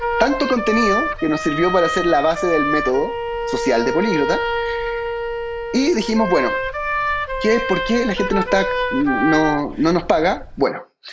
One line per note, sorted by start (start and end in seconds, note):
0.00 0.28 A#4
0.28 0.56 C5
0.56 1.14 D5
1.18 2.34 D#5
2.34 2.92 D5
2.92 6.12 A#4
6.14 6.72 C5
6.72 7.27 D5
7.27 8.15 C5
8.16 8.31 B4
8.31 8.45 A4
8.46 9.04 B4
9.05 9.63 G4